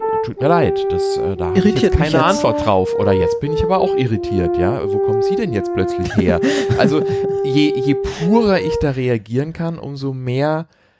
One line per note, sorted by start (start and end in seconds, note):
0.00 0.33 A4
0.36 1.35 G4
1.35 2.03 F#4
2.05 2.73 D4
2.74 3.42 A#4
3.43 3.73 A4
3.73 4.08 G4
4.12 4.79 F4
4.79 5.42 G4
5.42 6.10 F4
6.15 8.17 G4
8.17 8.51 G#4
8.51 8.85 A#4